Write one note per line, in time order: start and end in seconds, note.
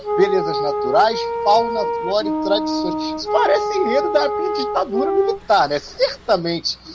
0.00 1.07 G#4
1.07 2.14 A#4
2.17 3.22 D#4
3.22 4.83 G#4
4.86 5.40 G4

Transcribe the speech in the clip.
belezas naturais, fauna, flora e tradições. Isso parece enredo da época de ditadura militar, né? Certamente.